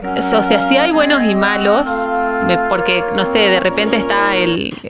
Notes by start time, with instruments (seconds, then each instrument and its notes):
0.00 bassoon F#3, clarinet C#4, oboe A#4, flute F#5
0.47 flute F5
0.90 bassoon G#3, clarinet C4, oboe G#4, flute D#5
1.40 oboe F#4
1.84 bassoon A3, oboe F4, flute F5
2.73 bassoon A#3, clarinet A#3, flute C#5
3.19 clarinet C4
3.64 bassoon A#2, clarinet C#4, oboe A#4
4.13 clarinet D#4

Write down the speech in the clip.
O sea, sí hay buenos y malos, porque, no sé, de repente está el,